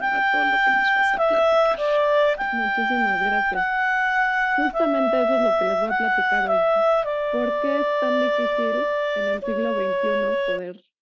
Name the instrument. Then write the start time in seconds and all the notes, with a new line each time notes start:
clarinet
0.00 G5
1.18 E5
1.77 D5
2.37 G5
3.53 F#5
4.72 E5
5.88 F#5
6.47 E5
7.04 D5
9.41 C#5